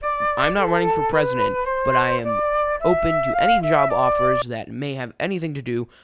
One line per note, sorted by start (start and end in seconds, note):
0.02 0.57 D5
0.58 1.12 A4
1.12 1.65 B4
1.65 2.20 C5
2.24 2.79 D5
2.80 3.33 E5
3.33 3.61 F5
3.62 3.89 E5
3.89 4.42 D5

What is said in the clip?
"I'm not running for president, but I am open to any job offers that may have anything to do